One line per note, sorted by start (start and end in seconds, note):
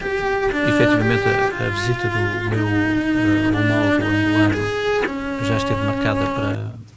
0.00 0.51 G4
0.52 1.00 D4
1.00 1.51 G4
1.51 2.51 F4
2.54 3.53 D#4
3.53 4.00 D4
4.00 4.51 D#4
4.53 5.03 G#4
5.05 6.55 C#4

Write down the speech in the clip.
Efetivamente, a, a visita do meu uh, homólogo angolano já esteve marcada para,